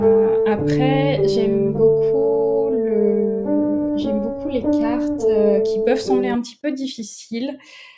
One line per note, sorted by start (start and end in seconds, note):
0.00 0.57 A3
0.57 1.15 D3
1.16 1.74 G3
1.74 3.45 A3
3.45 4.02 D4
4.03 4.61 C#4
4.63 5.18 D4
5.18 6.05 A3
6.06 6.35 G3